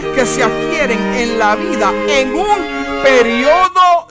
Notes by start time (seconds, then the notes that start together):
0.00 D#3 A#3 G4 D#5
0.80 G3 D#4 A#4
1.21 G#3 G#4 C5
2.47 C#4 F5
2.85 G#4 C#5
3.06 C4
3.27 A#3 A#4 G5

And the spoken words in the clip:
que se adquieren en la vida en un periodo